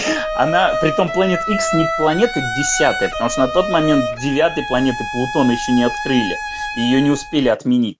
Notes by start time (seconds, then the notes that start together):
0.00 D#5
1.07 E5
2.09 F#5
3.12 D#5
4.16 G#5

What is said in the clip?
Она, при том Planet X не планета десятая, потому что на тот момент девятой планеты Плутона еще не открыли. Ее не успели отменить.